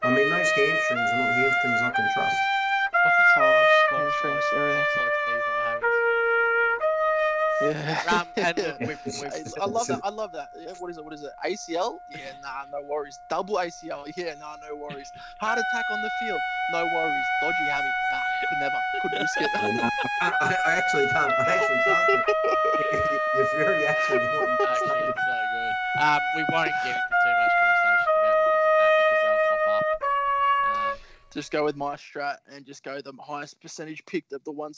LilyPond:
\new Staff \with { instrumentName = "trumpet" } { \time 4/4 \tempo 4 = 62 dis''4 f''4 g''4 f''8 dis''8 | d''2 ais'4 dis''4 | f''1~ | f''1 |
fis''1 | gis''4 fis''4 e''4 dis''4~ | dis''2 fis''2 | f''4 dis''2 cis''4 | }